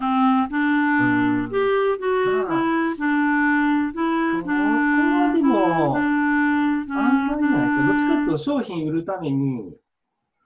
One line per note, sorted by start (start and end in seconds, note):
0.00 0.47 C4
0.50 1.48 D4
1.50 1.98 G4
1.98 2.46 F#4
2.46 2.95 E4
2.97 3.93 D4
3.93 4.42 E4
4.44 5.39 D4
5.39 5.88 E4
5.90 6.86 D4
6.86 7.35 C#4
7.38 8.35 D4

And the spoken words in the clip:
うーんまあ、そこはでも、あんまりじゃないですか。どっちかっていうと商品売るために、